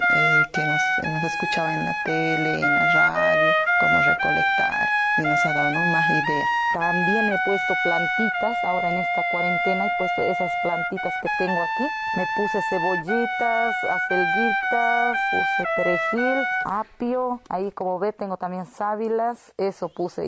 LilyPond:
\new Staff \with { instrumentName = "trumpet" } { \time 4/4 \tempo 4 = 115 f''4 fis''4 gis''2 | fis''4 f''4 dis''4 f''4 | g''4 gis''4 f''8 fis''8 gis''4 | ais''4 gis''4 fis''2 |
f''1~ | f''4 fis''8 gis''8 a''2~ | a''4 fis''2 g''4 | fis''4 g''4 e''4 fis''4 | }